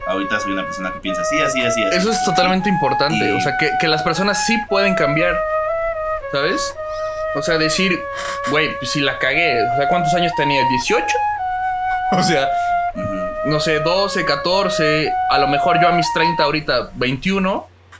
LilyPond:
\new Staff \with { instrumentName = "flute" } { \time 4/4 \tempo 4 = 116 cis''2 dis''4 e''4 | fis''4 gis''4 fis''2 | gis''4 e''4 dis''4 e''8 dis''8 | cis''4 dis''2 cis''4~ |
cis''2 f''2 | ais''4 gis''4 fis''2 | f''4 dis''2 cis''4 | dis''4 fis''4 f''4 ais''4 | }